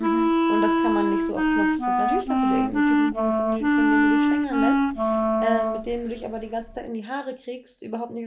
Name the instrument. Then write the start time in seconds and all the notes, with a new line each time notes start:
clarinet
0.00 E4
1.32 D#4
1.77 B3
2.25 C4
2.71 D4
3.13 A3
3.60 D4
4.47 C#4
4.94 A3